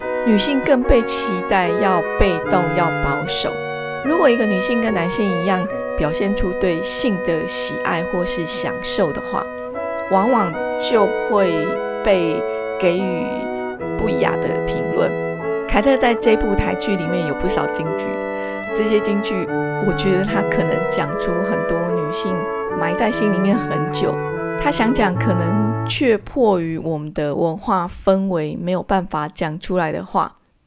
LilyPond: <<
  \new Staff \with { instrumentName = "trumpet" } { \time 4/4 \tempo 4 = 74 b'4 cis''4 dis''4 f''4 | fis''4 dis''4 cis''4 dis''4~ | dis''1 | e''4 fis''4 e''8 fis''4.~ |
fis''4 e''2. | fis''2 e''2 | fis''4 e''4 d''4 cis''4 | d''4 cis''8 b'4. a'4 | }
  \new Staff \with { instrumentName = "horn" } { \time 4/4 fis'2 b'2 | cis''4. b'8 ais'8 cis''4 b'8~ | b'1~ | b'8 ais'8 b'2 cis''4 |
b'8 fis'8 gis'2 a'4~ | a'4 b'2 a'4~ | a'4 gis'8 ais'8 b'4 a'4~ | a'8 gis'8 a'4. gis'8 e'4 | }
  \new Staff \with { instrumentName = "trombone" } { \time 4/4 dis'4 cis'4 gis'8 fis'8 gis'4 | fis'1~ | fis'1 | e'4 dis'4 e'2 |
dis'4 b2 cis'4 | d'2. cis'4 | d'8 cis'8 b4 e'2 | d'8 e'8 fis'4 e'8. d'16 cis'4 | }
  \new Staff \with { instrumentName = "tuba" } { \time 4/4 b4 ais4 gis4 d4 | ais4 b4 fis8 ais8 b4~ | b1 | cis'4 b8 a8 gis4 a4 |
b4 e2 a4 | d'8 cis'8 b8 a8 g4 a4 | d4 e8 fis8 gis4 a8 cis'8 | fis8 e8 d4 e4 a,4 | }
>>